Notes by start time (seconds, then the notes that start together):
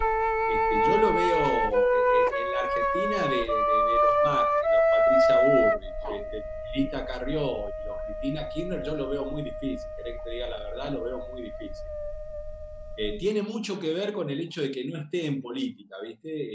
0.00 A4
1.72 B4
2.30 C#5
3.47 D5
4.62 E5
5.74 D#5